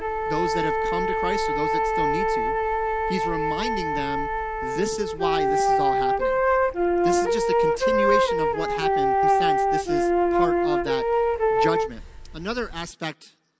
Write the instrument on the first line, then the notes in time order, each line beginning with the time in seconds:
flute
0.00 A4
5.18 G4
6.19 C5
6.74 F4
7.25 A#4
7.80 C5
8.27 A#4
8.53 G#4
8.80 G4
9.85 F4
10.86 A#4
11.39 A4